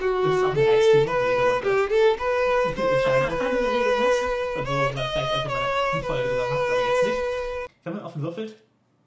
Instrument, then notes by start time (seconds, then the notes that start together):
violin
0.00 F#4
0.55 A4
1.07 B4
1.62 G4
1.89 A4
2.18 B4
2.76 C5
3.29 B4
4.65 C#5
4.96 D#5
5.48 C#5
6.02 B4